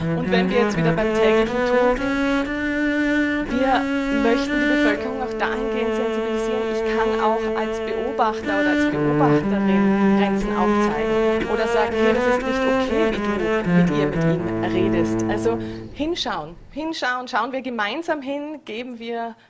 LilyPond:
\new Staff \with { instrumentName = "cello" } { \time 4/4 \tempo 4 = 121 e8 fis8 gis8 e8 a4 b4 | cis'4 d'2 cis'4~ | cis'4 d'4 a2~ | a1~ |
a4 d'4 d4 g4~ | g4 gis4 a4 ais4 | a8 b8 c'4 a8 gis8 a8 f8 | d8 e8 a,2. | }